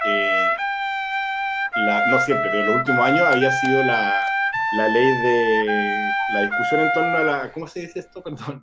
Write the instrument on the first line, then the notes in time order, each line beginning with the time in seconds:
trumpet
0.00 E5
0.57 G5
1.72 F5
2.29 E5
2.86 F5
3.40 G5
4.52 A5
5.66 G5
6.50 F5